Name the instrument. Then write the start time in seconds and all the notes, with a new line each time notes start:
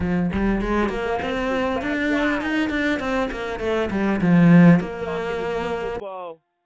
cello
0.00 F3
0.32 G3
0.61 G#3
0.89 A#3
1.22 C4
1.81 D4
2.41 D#4
2.69 D4
2.99 C4
3.31 A#3
3.59 A3
3.90 G3
4.21 F3
4.80 A#3